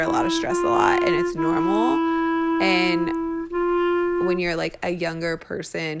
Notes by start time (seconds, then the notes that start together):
0.00 E4
0.46 F4
1.33 E4
3.50 F4